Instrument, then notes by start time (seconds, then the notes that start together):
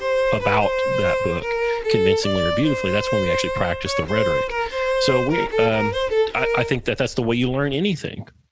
violin
0.00 C5
0.40 B4
0.60 C5
1.40 A#4
1.84 A4
2.23 D5
2.63 C5
3.84 C#5
4.08 C5
4.49 A#4
4.71 C5
5.29 A#4
5.51 A4
5.72 A#4
5.93 C5
6.09 A4
6.33 A#4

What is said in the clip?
about that book convincingly or beautifully that's when we actually practice the rhetoric so we um, I, I, think that that's the way you learn anything